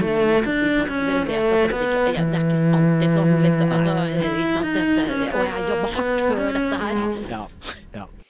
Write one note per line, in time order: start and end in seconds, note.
0.00 0.43 A3
0.44 0.88 D4
0.88 1.26 C#4
1.26 1.69 A3
1.71 2.14 B3
2.16 4.21 E3
4.22 4.62 E4
4.62 5.05 D#4
5.09 5.30 C#4
5.31 5.50 B3
5.50 5.93 A#3
5.94 6.37 B3
6.37 6.79 C#4
6.79 7.22 G#3